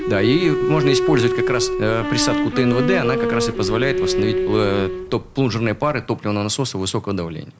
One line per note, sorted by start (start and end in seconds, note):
0.00 2.00 F#4
2.00 2.50 D4
2.52 3.02 B3
3.02 3.53 A#3
3.55 5.06 F#3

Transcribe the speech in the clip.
да, и можно использовать как раз э, присадку ТНВД, она как раз и позволяет восстановить э, топ, плунжерные пары топливного насоса высокого давления.